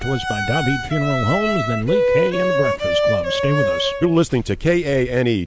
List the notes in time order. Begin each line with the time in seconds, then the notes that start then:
0.00 F#5
0.89 E5
1.87 B4
2.31 C#5
2.79 D5
3.23 C#5